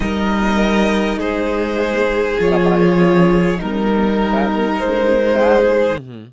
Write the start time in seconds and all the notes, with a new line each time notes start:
0.00 G3 D#4 A#4 D#5
1.16 G#3 G#4 C5
2.38 F3 F4 C#5
3.56 G3 D#4 A#4
4.79 G#3 C5
5.38 G#4